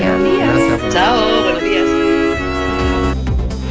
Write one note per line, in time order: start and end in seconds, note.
0.00 0.79 A#3
0.00 0.80 C#4
0.00 0.40 F#4
0.00 0.78 C#5
0.40 0.80 E4
0.78 1.58 B3
0.78 1.59 D#4
0.78 1.59 F#4
0.78 1.57 D#5
1.57 2.37 C#4
1.57 2.36 E4
1.57 2.37 G#4
1.57 3.13 E5
2.36 3.13 A#3
2.36 3.13 C#4
2.36 3.13 F#4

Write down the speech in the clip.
Buenos días. Gracias, buenos Chao, buenos días.